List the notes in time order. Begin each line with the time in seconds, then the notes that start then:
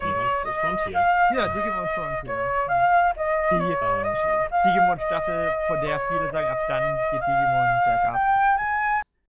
0.00 C#5
0.44 D#5
0.93 F5
1.33 D#5
2.26 C#5
2.68 F5
3.16 D#5
3.59 C#5
4.03 D#5
4.51 F5
4.97 D#5
5.86 C#5
6.32 D#5
7.21 F5
8.13 G5
8.57 G#5